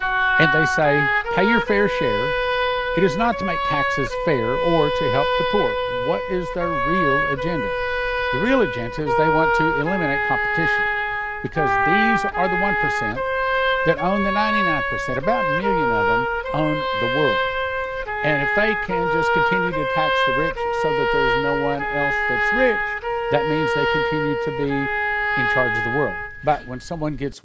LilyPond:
\new Staff \with { instrumentName = "oboe" } { \time 4/4 \tempo 4 = 73 fis'4 gis'8 ais'8 b'2 | cis''4 b'2. | cis''4 b'2 ais'4 | gis'2 g'4 gis'4 |
c''4 cis''4. c''8 ais'4 | c''2 gis'4 ais'4 | c''4 ais'4. gis'4. | ais'2 gis'2 | }